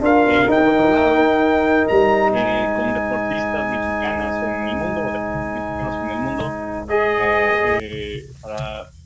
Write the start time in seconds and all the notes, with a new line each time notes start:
0.00 D4 F4 A#4 F5
0.46 D#4 G5
1.87 G3 A#5
2.31 G#3 C5 G#5
6.88 G#4 D#5